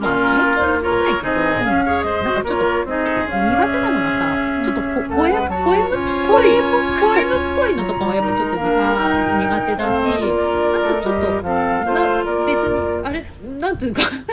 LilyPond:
<<
  \new Staff \with { instrumentName = "flute" } { \time 4/4 \tempo 4 = 147 ais'4. c''8 cis''4 dis''4 | f''4 dis''4 cis''4 dis''4 | f''4 e''2.~ | e''8 fis''4 a''4 gis''4.~ |
gis''2. ais''4~ | ais''4 f''4 g''2 | f''8 dis''8 d''2 dis''4 | f''2 d''2 | }
  \new Staff \with { instrumentName = "oboe" } { \time 4/4 f'2 ais'4 gis'4~ | gis'8 cis''8 c''4 ais'4 gis'4~ | gis'1~ | gis'8 a'8 b'8 cis''2~ cis''8~ |
cis''1 | ais'1 | c''4 ais'2. | a'4 c''4 ais'2 | }
  \new Staff \with { instrumentName = "clarinet" } { \time 4/4 cis'4. dis'8 f'4 dis'4 | cis'8 gis'4 fis'8 f'4 dis'4 | cis'1~ | cis'4. fis'4 f'4.~ |
f'1 | dis'4 d'4 dis'2 | c'4 f'2 g'4 | c'4 f'2. | }
  \new Staff \with { instrumentName = "bassoon" } { \time 4/4 ais,4 ais2 c'4 | cis'4 gis4 ais4 c'4 | cis'1~ | cis'8 a8 gis8 fis4 cis'4.~ |
cis'2. fis8 g8~ | g8 gis8 ais4 dis'2 | a4 ais4. a8 g4 | f4 a4 ais2 | }
>>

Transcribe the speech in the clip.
まあ最近少ないけど、うん。なんかちょっと苦手なのがさ、うん。ちょっとポポエポエムっぽいポエム？っぽいのとかはやっぱちょっと 苦手だしあとちょっとな別にあれなんていうか